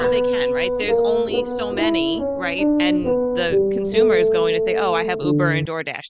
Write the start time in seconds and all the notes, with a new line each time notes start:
0.00 B3
0.87 A#3
1.32 B3
1.77 E4
2.18 C#4
2.58 D4
3.04 B3
3.50 G3
3.92 A3
5.21 D3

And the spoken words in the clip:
know they can, right? There's only so many, right? And the consumer is going to say, "Oh, I have Uber and DoorDash.